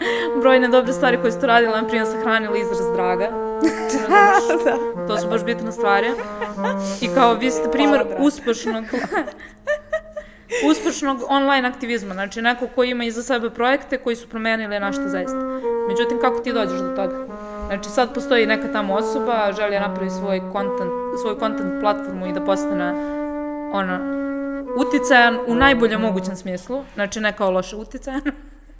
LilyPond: \new Staff \with { instrumentName = "bassoon" } { \time 4/4 \tempo 4 = 73 ais4 f4 a4 ais4 | a4 ais4 f4 ais8 gis8 | g8 f8 dis4 gis2~ | gis1~ |
gis2 cis'8 c'8 ais4 | c'4 gis4 cis'4 a8 gis8 | fis4 b4 cis'4 d'4~ | d'4 cis'4 b4 e8 fis8 | }